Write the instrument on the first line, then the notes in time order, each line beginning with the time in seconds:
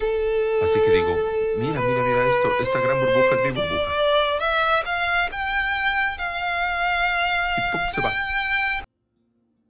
violin
0.00 A4
1.76 B4
2.64 C5
3.55 D5
4.39 E5
4.85 F5
5.31 G5
6.18 F5
7.93 G5